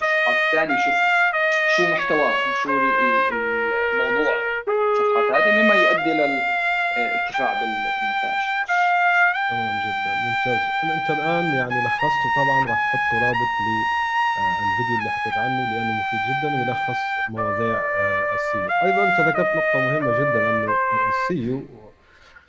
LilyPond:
\new Staff \with { instrumentName = "trumpet" } { \time 4/4 \tempo 4 = 90 dis''4 f''4 dis''4 cis''4 | c''4 ais'2 gis'4 | dis''4 f''2 g''4~ | g''4 f''4 g''2~ |
g''4. gis''8 ais''4 gis''4 | ais''2~ ais''8 gis''8 g''4~ | g''2 d''2 | f''4 dis''4 d''4 c''4 | }